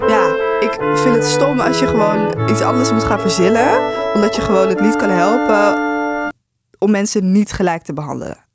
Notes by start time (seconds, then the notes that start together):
0.00 A3 C4 B4 C5
0.38 E4 A4
0.79 D3 F4 B4
1.19 B3
1.59 E3 E4 G#4
1.95 D4
2.35 A2 C#4 E4 A4
3.15 A3 A4 E5
3.54 B3 D4
3.92 C#4 E4
4.36 A3 C#4
4.73 D4 F5